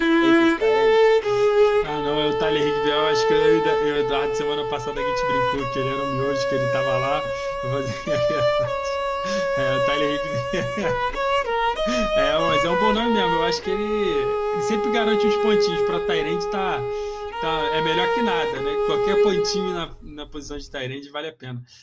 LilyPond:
\new Staff \with { instrumentName = "violin" } { \time 4/4 \tempo 4 = 97 e'4 a'4 gis'4 a'4~ | a'1 | b'4 cis''2.~ | cis''4 d''4 cis''2~ |
cis''4. b'8 cis''8 ais'8 dis''4 | cis''8 b'8 ais'4 gis'2~ | gis'1 | ais'2 gis'2 | }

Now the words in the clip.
entre os Tyrants? Ah, não, é o Tyler Higby, acho que eu e o Eduardo semana passada a gente brincou que ele era um miojo, que ele estava lá, eu fazia a verdade. É, o Tyler Higby É, mas é um bom nome mesmo. Eu acho que ele, ele sempre garante uns pontinhos. Para Tyrande tá, tá, é melhor que nada, né? Qualquer pontinho na, na posição de Tyrande vale a pena.